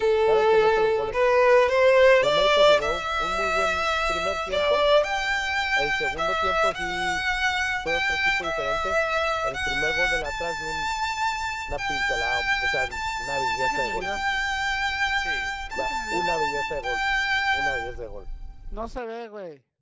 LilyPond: \new Staff \with { instrumentName = "violin" } { \time 4/4 \tempo 4 = 107 a'2 b'4 c''4 | d''4 e''2. | d''4 g''2 e''4 | fis''2 g''4 e''4~ |
e''4 fis''4~ fis''16 a''4.~ a''16~ | a''4 g''2 a''4~ | a''4 g''2. | a''2 g''2 | }